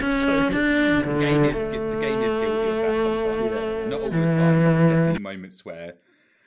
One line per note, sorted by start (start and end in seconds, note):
0.00 0.52 C#4
0.52 1.03 D4
1.04 1.52 D3
1.52 4.11 A3
4.11 5.14 E3